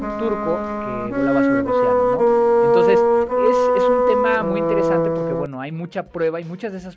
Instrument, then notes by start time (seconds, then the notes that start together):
bassoon
0.00 G#3
1.09 C#4
1.65 B3
2.17 A#3
3.28 B3
4.39 E3